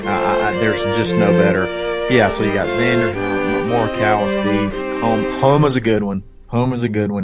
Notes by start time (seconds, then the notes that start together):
0.00 A3 F4 C5
0.53 A#3 D5
0.80 A#4
1.02 F3 A4 C5
1.56 A#3 A#4 D5
2.08 A3 G4
2.37 G3 D#5
2.61 A3 F4 C5 F5
3.13 B3 D4 G4 G5
3.64 C4 D#4 D#5
3.92 F4 C5
4.17 G3 G4 D5
4.44 B4
4.70 C4 D#4 G4 C5